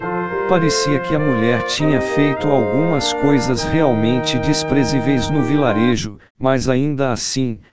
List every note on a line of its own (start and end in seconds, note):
0.00 0.29 F3
0.00 1.78 F4
0.00 0.28 A4
0.00 1.17 C5
0.28 0.60 G3
0.28 0.58 A#4
0.60 0.88 A3
0.60 1.77 C5
0.88 1.17 F3
1.17 1.77 A#3
1.17 1.77 D5
1.77 2.08 C4
1.77 2.97 D#4
1.77 2.37 G4
1.77 2.36 D#5
2.08 2.37 A#3
2.36 2.99 G#3
2.36 2.97 C5
2.36 3.55 F5
2.97 3.55 A#3
2.97 3.56 D4
2.97 5.93 A#4
3.55 5.31 D#3
3.55 5.35 D#4
3.55 5.93 G5
5.31 5.61 D#4
5.37 5.66 G4
5.65 5.93 D4
5.65 5.93 F4